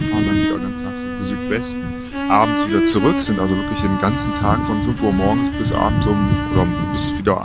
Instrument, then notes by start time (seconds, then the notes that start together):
viola
0.00 D#4
0.55 B3
2.11 C#4
2.40 D4
2.68 E4
2.95 C#4
3.25 D4
4.97 C#4
5.52 D4